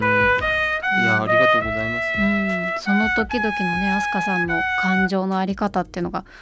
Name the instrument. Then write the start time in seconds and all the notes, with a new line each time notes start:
trumpet
0.00 B4
0.41 D#5
0.82 F#5
1.26 D#5
1.61 E5
2.85 F#5
3.29 G#5
4.47 F#5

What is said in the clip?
なるほどいやありがとうございますうん、その時々のね飛鳥さんの感情のあり方っていうのが